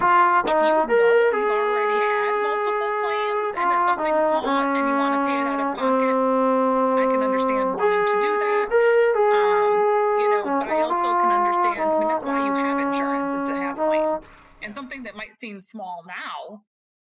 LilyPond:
\new Staff \with { instrumentName = "trombone" } { \time 4/4 \tempo 4 = 135 f'4 dis'4 ais'4 gis'4~ | gis'1 | f'4 dis'4 cis'2~ | cis'4 c'2.~ |
c'4. gis'2 ais'8~ | ais'8 gis'2. cis'8 | dis'8 f'2 dis'4 cis'8~ | cis'2. dis'4 | }